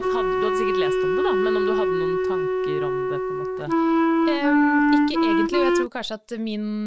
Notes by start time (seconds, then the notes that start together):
0.00 F#4
3.67 E4
4.39 D4
5.11 E4
5.49 F4